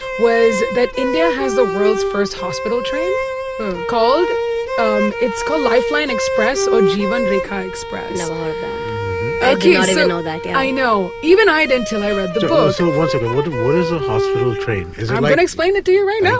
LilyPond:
\new Staff \with { instrumentName = "violin" } { \time 4/4 \tempo 4 = 129 c''2 b'4 g'4~ | g'4 c''2. | ais'2 c''4 ais'4~ | ais'4 c''4 g'4 c''4 |
ais'1~ | ais'1~ | ais'4 dis''4. d''4 c''8~ | c''8 b'16 a'16 b'4 g'2 | }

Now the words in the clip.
was that India has the world's first hospital train called. Um, it's called Lifeline Express or Jeevan Rekha Express. Never heard of that. Mm-hmm. I did not so- even know that. Yeah. I know. Even I didn't until I read the So, book. so one second. What what is a hospital train? Is it I'm like going to explain it to you right now.